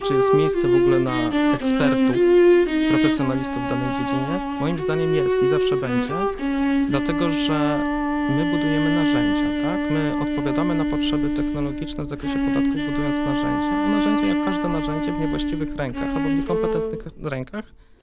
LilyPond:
\new Staff \with { instrumentName = "viola" } { \time 4/4 \tempo 4 = 113 g'4 f'4 dis'8 d'8 c'4 | f'4 dis'4 cis'2~ | cis'4 fis'2 b8 g'8 | cis'4 d'2.~ |
d'1~ | d'2. cis'4 | d'1~ | d'2 cis'4 a4 | }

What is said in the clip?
Czy jest miejsce w ogóle na ekspertów profesjonalistów w danej dziedzinie? Moim zdaniem jest i zawsze będzie, dlatego że my budujemy narzędzia, tak? My odpowiadamy na potrzeby technologiczne w zakresie podatków, budując narzędzia, a narzędzie, jak każde narzędzie w niewłaściwych rękach albo w niekompetentnych rękach,